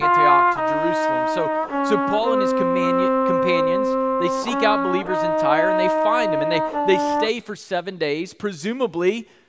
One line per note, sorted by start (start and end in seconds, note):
0.01 0.56 F4
0.56 1.68 D#4
1.68 2.22 C#4
2.22 4.47 C4
4.49 5.05 C#4
5.05 6.72 D#4
6.72 7.28 D4